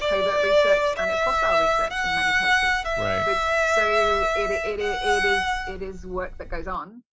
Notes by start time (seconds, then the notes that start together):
0.00 D5
0.96 E5
1.90 F#5
2.84 E5
4.80 F#5